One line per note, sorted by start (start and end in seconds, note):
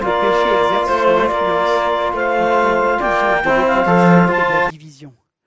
0.00 0.87 A#3
0.00 3.40 F4
0.00 0.87 A#4
0.00 0.86 D5
0.86 1.30 A3
0.86 1.27 C5
0.86 1.29 C5
1.27 2.12 A#3
1.27 2.15 A#4
1.27 2.12 D5
2.12 2.97 A3
2.12 2.98 C5
2.12 3.00 F5
2.98 3.44 A#3
2.98 3.41 D5
2.98 3.64 G5
3.43 3.86 C4
3.43 3.86 E4
3.43 4.70 C5
3.66 4.30 F5
3.86 4.28 F3
3.86 4.28 A4
4.28 4.70 F4
4.28 4.70 A5